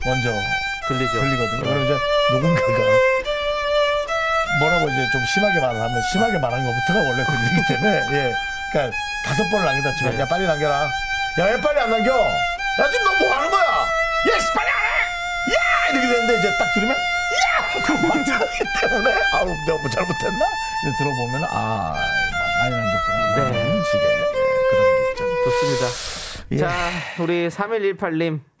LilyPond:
\new Staff \with { instrumentName = "violin" } { \time 4/4 \tempo 4 = 74 g''4 e''4 d''4 c''4 | d''4 e''8 f''8 g''4 fis''4 | g''2. gis''4~ | gis''8 g''2 f''4 g''8~ |
g''8 e''4. f''2~ | f''2. g''4 | a''2. g''8 f''8 | e''4 d''4 c''4 b'4 | }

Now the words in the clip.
먼저 들리죠. 들리거든요. 어. 그럼 이제 누군가가 뭐라고 이제 좀 심하게 말을 하면 심하게 말한 것부터가 원래 들리기 때문에 예. 그러니까 다섯 번을 남기다 치면 네. 야 빨리 남겨라. 야 왜 빨리 안 남겨? 야 지금 너 뭐 하는 거야? 예스 빨리 안 해! 야! 이렇게 되는데 이제 딱 들으면 야! 못하기 때문에 아우 내가 뭐 잘못했나? 근데 들어보면 아 마- 많이 남겼구나 뭐 네. 이런 식의 예, 그런 게 있죠. 좋습니다. 예. 자, 우리 3118님.